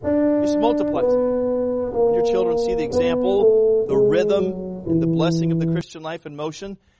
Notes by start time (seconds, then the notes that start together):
0.03 D4
0.96 B3
1.93 A#3
2.92 B3
3.39 A3
3.89 G#3
4.36 F#3
4.86 E3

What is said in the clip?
He just multiplies it. When your children see the example, the rhythm, and the blessing of the Christian life in motion,